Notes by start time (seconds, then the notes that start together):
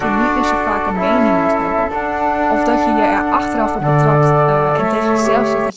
0.00 D4 F#4 A4 D5
0.95 C#4 E4 E5
1.89 D4 F#5
3.79 D3 A4 D5
4.77 A3 C#5 E5
5.22 G4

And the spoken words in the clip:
je niet meer zo vaak een mening moet hebben, of dat je je er achteraf op betrapt uh, en tegen jezelf zegt dat